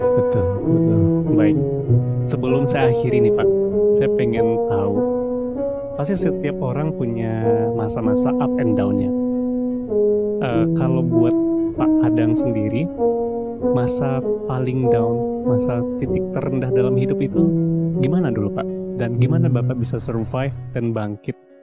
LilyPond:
\new Staff \with { instrumentName = "tuba" } { \time 4/4 \tempo 4 = 97 b4 e4 dis8 cis8 b,4 | b8 ais8 gis8 g8 gis4 ais4 | b4 cis'4 fis2 | ais4 b2. |
gis4 e4 e'4 dis'4 | cis'4 ais4 b4 gis4 | ais4 b4 fis4 g4 | e4 fis2 b,4 | }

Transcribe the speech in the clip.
Betul betul. Baik sebelum saya akhiri nih pak saya pengen tahu pasti setiap orang punya masa-masa up and down-nya. Uh, kalau buat Pak Adang sendiri, masa paling down, masa titik terendah dalam hidup itu gimana dulu Pak? Dan gimana Bapak bisa survive dan bangkit